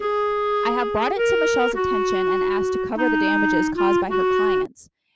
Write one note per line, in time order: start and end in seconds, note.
0.00 1.15 G#4
1.15 1.74 A#4
1.74 2.90 F#4
2.95 3.74 D#4
3.74 4.03 F4
4.08 4.65 F#4